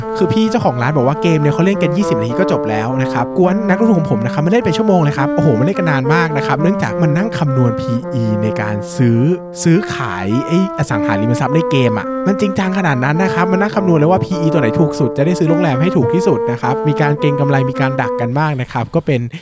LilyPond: \new Staff \with { instrumentName = "bassoon" } { \time 4/4 \tempo 4 = 105 a4 gis4 a4 f8 e8 | d4 c4 g2 | a4 d'4 c'8 ais8 a8 g8 | f4 c'4 f2~ |
f4 f'4 e'4 d'4 | b4 c'4 gis4 a4 | a,4 d2 d'8 c'8 | ais4 a4 b4 c'8 b8 | }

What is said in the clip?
คือพี่เจ้าของร้านบอกว่าเกมเนี่ยเขาเล่นกัน 20 นาทีก็จบแล้วนะครับกวนนักลงทุนของผมนะครับมันเล่นเป็นชั่วโมงเลยครับ โอ้โห มันเล่นกันนานมากนะครับ เนื่องจากมันนั่งคำนวณ PE ในการซื้อ ซื้อขายไอ้อสังหาริมทรัพย์ในเกมอะมันจริงจังขนาดนั้นนะครับ มันนั่งคำนวณเลยว่า PE ตัวไหนถูกสุดจะได้ซื้อโรงแรมให้ถูกที่สุดนะครับ มีการเก็งกำไรมีการดักกันมากนะครับ ก็เป็น